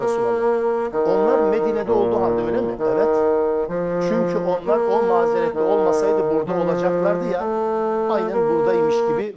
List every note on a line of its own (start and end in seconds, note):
0.00 0.91 A#3
0.91 1.84 D#3
1.85 2.77 A#2
2.77 3.68 D#3
3.68 4.60 F3
4.64 5.53 A#3
5.53 6.45 D#3
6.45 7.38 F3
7.38 8.30 A3
8.32 9.21 A#3